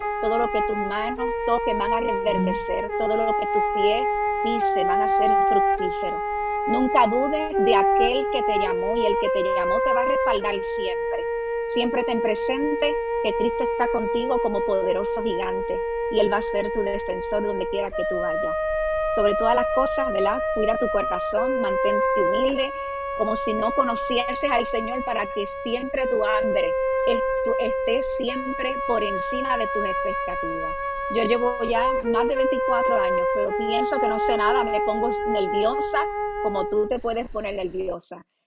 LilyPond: \new Staff \with { instrumentName = "flute" } { \time 4/4 \tempo 4 = 52 gis'4 ais'4. gis'4. | g'4 gis'4. g'8 gis'8 ais'8 | c''4 ais'2.~ | ais'2.~ ais'8 dis''8~ |
dis''2~ dis''8 c''4 cis''8~ | cis''2~ cis''8 c''4.~ | c''8 cis''2. c''16 ais'16 | c''4 gis'2. | }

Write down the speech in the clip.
Todo lo que tus manos toquen van a reverdecer, todo lo que tus pies pisen van a ser fructíferos. Nunca dudes de aquel que te llamó y el que te llamó te va a respaldar siempre. Siempre ten presente que Cristo está contigo como poderoso gigante y Él va a ser tu defensor donde quiera que tú vayas. Sobre todas las cosas, ¿verdad? Cuida tu corazón, mantente humilde, como si no conocieses al Señor para que siempre tu hambre esté siempre por encima de tus expectativas. Yo llevo ya más de 24 años, pero pienso que no sé nada, me pongo nerviosa, como tú te puedes poner nerviosa,